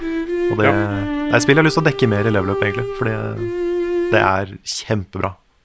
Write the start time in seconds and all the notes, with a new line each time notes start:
0.00 E4
0.27 F4
0.60 E4
0.89 D4
1.51 G4
3.37 F4